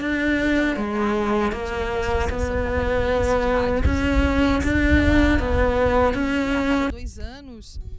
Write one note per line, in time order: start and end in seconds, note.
0.00 0.76 D4
0.76 1.51 G#3
1.51 2.28 A#3
2.29 3.83 B3
3.85 4.62 C#4
4.63 5.39 D4
5.39 6.14 B3
6.14 6.90 C#4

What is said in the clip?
então, é, a ACAERT, né, que é a Associação Catarinense de Rádios e TVs, ela premia a cada dois anos